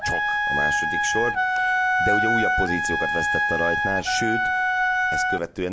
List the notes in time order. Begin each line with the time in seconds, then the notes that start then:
0.00 G#5
1.35 F#5
2.66 G#5
4.04 F#5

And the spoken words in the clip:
csak a második sor, de ugye újabb pozíciókat vesztett a rajtnál, sőt, ezt követően